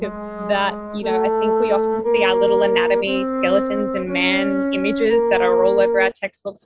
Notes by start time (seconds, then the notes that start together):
0.00 G#3
1.02 A3
2.02 A#3
3.05 C4
4.06 C#4
5.08 A#3